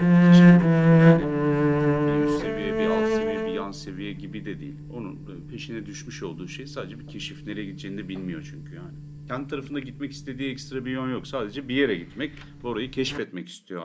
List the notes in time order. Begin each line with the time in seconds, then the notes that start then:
0.00 F3
0.62 E3
1.19 D3
2.42 A3
3.62 D3